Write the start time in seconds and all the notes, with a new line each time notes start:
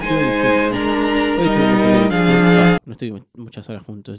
0.00 G#3 D#4 C5 G#5
0.71 D4 A#4 A#5
1.42 G3 D#4 D#5
2.09 F3 D4 G#4 F5